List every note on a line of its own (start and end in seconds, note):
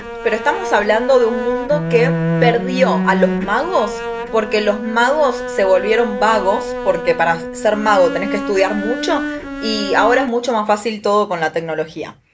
0.00 0.84 A#3
0.84 1.69 B3
1.70 2.56 E3
2.56 3.41 F#3
3.44 4.27 A#3
4.27 7.70 B3
7.71 8.53 C#4
8.53 9.39 D4
9.42 10.28 C#4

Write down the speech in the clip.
pero estamos hablando de un mundo que perdió a los magos porque los magos se volvieron vagos, porque para ser mago tenés que estudiar mucho y ahora es mucho más fácil todo con la tecnología.